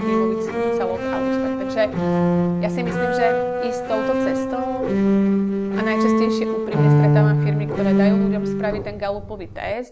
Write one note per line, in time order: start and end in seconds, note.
0.00 0.48 A3
0.50 0.96 A#3
0.96 1.93 C4
1.94 2.90 F3
2.92 3.86 B3
3.86 4.83 C4
4.86 5.78 G3
5.78 6.73 A3
6.73 7.70 D3
7.75 8.71 G3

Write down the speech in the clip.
tímový celok a úspech. Takže ja si myslím, že ísť touto cestou a najčastejšie úprimne stretávam firmy, ktoré dajú ľuďom spraviť ten galupový test.